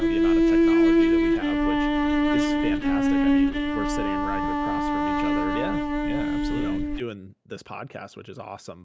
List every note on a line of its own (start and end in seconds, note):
0.00 1.40 E4
1.40 2.80 D4
2.81 3.51 C#4
3.53 7.00 D4